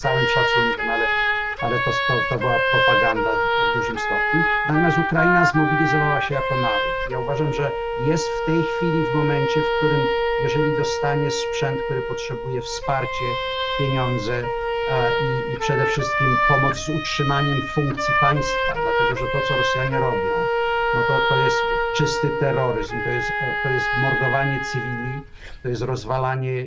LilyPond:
\new Staff \with { instrumentName = "oboe" } { \time 4/4 \tempo 4 = 76 ais'4 gis'4 cis''4 c''4 | ais'4 gis'4 g'8 f'8 g'4 | c''4 ais'2.~ | ais'1~ |
ais'16 c''2 ais'4. a'16~ | a'16 d''4 dis''4. d''8 c''8 ais'16~ | ais'16 c''4 ais'2~ ais'8.~ | ais'4 gis'2. | }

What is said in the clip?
całym szacunkiem, ale, ale to, to, to była propaganda w, w dużym stopniu. Natomiast Ukraina zmobilizowała się jako naród. Ja uważam, że jest w tej chwili w momencie, w którym jeżeli dostanie sprzęt, który potrzebuje wsparcie, pieniądze, i, i, przede wszystkim pomoc z utrzymaniem funkcji państwa, dlatego że to, co Rosjanie robią, no to, to jest czysty terroryzm, to jest, to jest mordowanie cywili, to jest rozwalanie